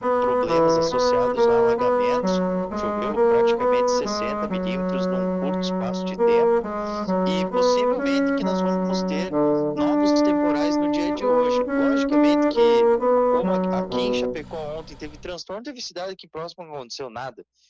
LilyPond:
\new Staff \with { instrumentName = "bassoon" } { \time 4/4 \tempo 4 = 134 b4 e4 b4 ais4 | b4 fis4 gis4 ais4 | b4 gis4 fis2~ | fis4.~ fis16 ais4 gis4 fis16~ |
fis8. b4 cis'4 fis4~ fis16~ | fis8. d4 d'2~ d'16~ | d'4 b4 cis'4 d'4 | ais4 b4 fis4 b,4 | }